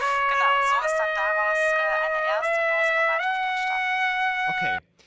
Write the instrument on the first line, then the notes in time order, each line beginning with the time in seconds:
trumpet
0.00 C#5
0.81 D#5
2.41 E5
3.19 F#5